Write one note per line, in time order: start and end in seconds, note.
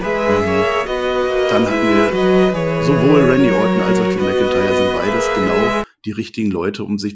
0.00 0.44 G#3
0.00 0.85 G#4
0.00 0.42 B4
0.00 0.86 E5
0.44 0.85 A#3
0.44 0.87 C#5
0.85 1.26 B3
0.85 1.68 F#4
0.85 3.37 B4
0.85 1.69 D#5
1.26 1.67 A#3
1.69 2.11 G#3
1.69 2.08 E4
1.69 2.11 E5
2.08 2.53 F#3
2.08 2.49 F#4
2.14 2.53 D#5
2.53 3.34 E3
2.53 3.36 G#4
2.53 4.19 C#5
3.34 4.18 F#3
3.34 5.00 F#4
3.34 4.16 A#4
4.16 5.01 B3
4.16 5.82 B4
4.16 5.02 D#5
5.00 5.43 A#3
5.00 5.84 G#4
5.00 5.84 E5
5.44 5.84 G#3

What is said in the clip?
Ähm, dann hatten wir sowohl Randy Orton als auch Drew McIntyre sind beides genau die richtigen Leute, um sich